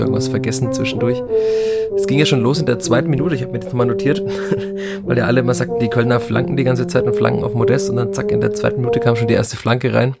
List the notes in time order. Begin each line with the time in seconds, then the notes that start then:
0.01 C3
0.63 C4
0.97 B3
1.28 A3
1.90 G3
2.53 F#3
2.84 E3
3.16 F#3
3.76 G3
5.06 F3
5.68 A#3
6.32 F3
6.93 G#3
7.58 G3
8.19 G#3
8.83 A#3